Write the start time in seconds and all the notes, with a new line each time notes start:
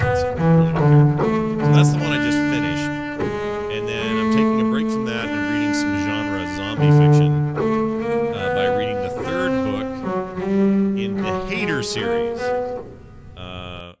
0.00 B3
0.38 E3
0.79 D3
1.22 A3
1.61 D3
1.99 D4
3.21 G#3
4.01 A3
5.22 D4
6.77 D3
7.61 A3
8.00 A#3
8.37 B3
9.23 C4
10.03 F#3
10.40 G3
11.21 F#3
11.59 G#3
12.00 A#3
12.37 B3